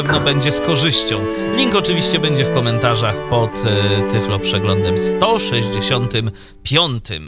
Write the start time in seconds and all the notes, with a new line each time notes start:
0.00 B3 D4 F#4 D5
0.47 G#4
0.88 A3 E4 A4 C#5
1.36 G3
1.76 F#3 A3 D5
2.23 E3
2.62 D3 D4 G4
3.09 F#4
3.51 G3 G4 B4
4.37 F#3 A4
5.27 G3 B4
5.69 G4